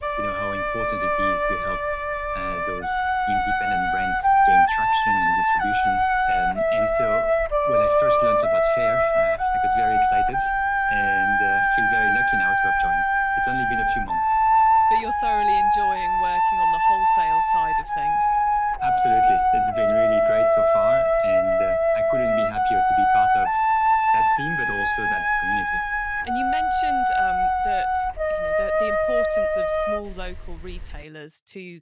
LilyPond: \new Staff \with { instrumentName = "flute" } { \time 4/4 \tempo 4 = 64 d''2. fis''4~ | fis''8 g''8 a''4 fis''4 e''4 | d''4 e''4 fis''4 g''4~ | g''2. a''4 |
gis''4 a''2 gis''4 | fis''4 e''2. | fis''4 a''4 gis''2 | fis''2 dis''2 | }